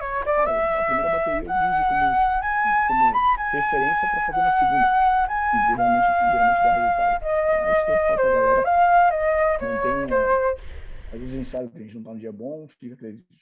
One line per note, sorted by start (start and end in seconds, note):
0.00 0.24 C#5
0.25 0.46 D5
0.46 1.42 E5
1.47 2.41 F#5
2.41 2.88 G#5
2.88 3.12 A5
3.12 3.36 B5
3.37 4.30 G#5
4.30 5.26 F#5
5.27 5.75 G#5
5.77 7.21 F5
7.21 8.17 D#5
8.17 8.64 C5
8.64 9.10 F5
9.10 9.58 D#5
9.59 10.07 C#5
10.09 10.57 C5